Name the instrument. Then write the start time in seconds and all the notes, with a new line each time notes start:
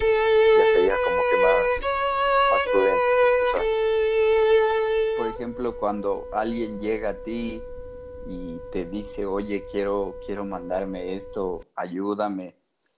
violin
0.00 A4
0.89 B4
1.82 C#5
2.66 B4
3.57 A4
5.35 B4